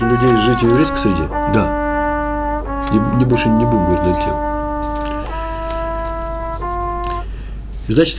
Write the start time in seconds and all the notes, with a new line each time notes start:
0.00 F#4
0.64 C#4
1.32 D4
2.65 C#4
3.29 D4
5.29 E4
6.60 F4